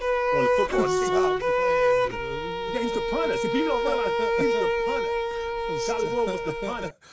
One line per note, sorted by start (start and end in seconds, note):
0.00 0.69 B4
0.71 1.40 F#4
1.40 2.09 B4
2.10 6.91 A#4